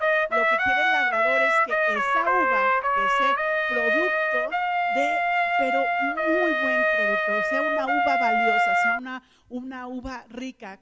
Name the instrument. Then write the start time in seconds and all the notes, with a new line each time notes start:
trumpet
0.00 D#5
0.30 E5
0.58 F#5
1.11 E5
1.69 D#5
1.95 C#5
2.25 C5
2.82 C#5
3.36 D#5
4.51 F5
6.16 D#5
7.87 F5